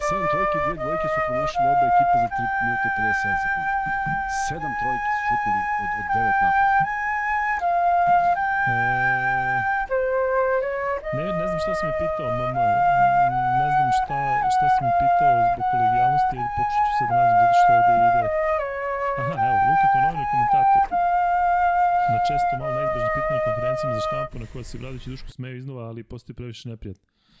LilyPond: \new Staff \with { instrumentName = "flute" } { \time 4/4 \tempo 4 = 79 d''4 dis''4 f''4 g''4~ | g''2 gis''2 | g''4 gis''4 f''4 g''4~ | g''4 c''4 cis''8 dis''4.~ |
dis''8 f''4 fis''4 gis''8 fis''8 f''8~ | f''8 fis''4 gis''4 f''4. | dis''8 cis''4 g''4 gis''8 g''8 f''8~ | f''4.~ f''16 dis''2~ dis''16 | }